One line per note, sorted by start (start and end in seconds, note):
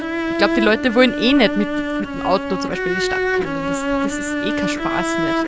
0.00 0.68 E4
0.71 2.04 D4
2.04 2.72 C#4
2.73 3.41 F#4
3.44 4.09 C#4
4.09 4.77 D4
4.78 5.46 E4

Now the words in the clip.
ich glaube, die Leute wollen eh nicht mit, mit dem Auto zum Beispiel in die Stadt pendeln. Das, das ist eh kein Spaß nicht.